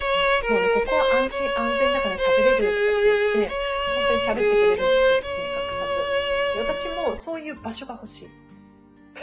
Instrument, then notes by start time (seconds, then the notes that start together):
violin
0.00 C#5
0.41 A#4
0.85 C5
1.30 C#5
2.18 C5
2.60 G#4
3.48 C#5
4.37 G#4
4.77 C5
5.22 C#5